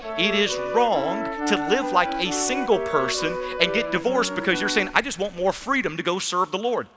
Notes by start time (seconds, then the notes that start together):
0.00 A3 A4 C#5 E5
0.25 G4
0.44 B3 F#4 B4 D5
0.89 C#4 E4 A4 E5
1.36 D4 F#5
1.79 B3 B4 G5
2.01 C#4 E4
2.23 D4 F#4 A4 F#5
2.46 B4
2.68 A#3 G4 C#5 E5
2.93 F#4
3.12 B3 B4 D5
3.38 C#5
3.56 E3 G4 D5
3.82 E4
4.02 F#3 C#4 A#4 C#5
4.27 D4
4.37 E4
4.48 B2 D4 F#4 B4